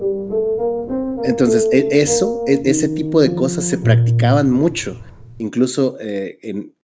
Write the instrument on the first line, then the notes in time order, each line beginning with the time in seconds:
tuba
0.00 G3
0.30 A3
0.58 A#3
0.89 C4
1.17 A#3
1.45 A3
2.06 A#3
2.63 D#3
3.22 F3
3.82 A#2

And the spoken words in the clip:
Entonces, eso, ese tipo de cosas se practicaban mucho. Incluso eh, en,